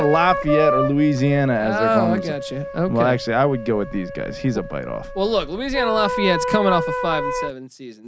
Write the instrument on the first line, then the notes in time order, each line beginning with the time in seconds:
flute
0.00 C#5
0.46 D5
0.88 C#5
5.74 B4